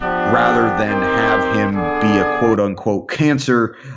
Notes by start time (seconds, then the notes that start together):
0.00 F3 B3 D4 G4
0.85 D#3 C4 G4 C5
1.71 D3 B3 G#4 D5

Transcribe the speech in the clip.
rather than have him be a quote unquote cancer.